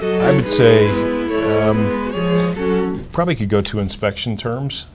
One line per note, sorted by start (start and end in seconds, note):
0.00 0.43 F#3
0.00 0.22 F#4
0.00 0.42 A4
0.00 0.22 D#5
0.22 0.43 E4
0.22 0.41 C#5
0.41 1.26 G#3
0.41 0.87 D#4
0.41 0.83 G#4
0.41 1.26 B4
0.83 1.30 B3
0.83 2.00 E4
1.26 1.69 A3
1.26 1.71 A3
1.26 1.70 C#5
1.71 2.14 G#3
1.71 2.14 B3
1.71 2.10 B4
2.05 2.12 F#4
2.05 2.52 C#5
2.12 2.54 F3
2.12 2.56 G#3
2.12 2.54 G#4
2.54 2.96 F#3
2.54 2.99 C#4
2.54 2.99 F#4
2.54 2.97 A4